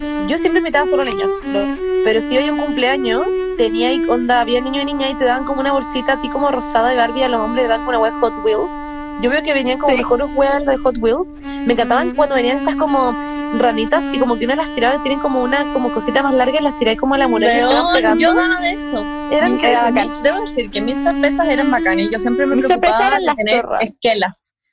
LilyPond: \new Staff \with { instrumentName = "viola" } { \time 4/4 \tempo 4 = 84 d'8 e'8 fis'8 g'8 cis'8 fis'8 d'4 | fis'4 e'4 d'2~ | d'1~ | d'1 |
cis'8 b8 cis'4 d'4. cis'8 | d'1 | e'8 d'8 e'4 d'2~ | d'4 cis'4 d'8 e'8 fis'4 | }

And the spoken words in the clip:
yo siempre invitaba solo niñas, pero si hay un cumpleaños, tenía ahí, onda, había niño y niña y te daban como una bolsita a ti como rosada de Barbie, a los hombres le dan como una wea de Hot Wheels. Yo veo que venían como Sí. mejores weas de Hot Wheels. Me encantaban cuando venían estas como ranitas que como que uno las tiraba tienen como una como cosita más larga y las tiráis como a la muralla y se van Weón, pegando. yo daba de eso. Eran Era mis- debo decir que mis sorpresas eran bacanas y yo siempre me Mis preocupaba eran de las tener zorras. esquelas.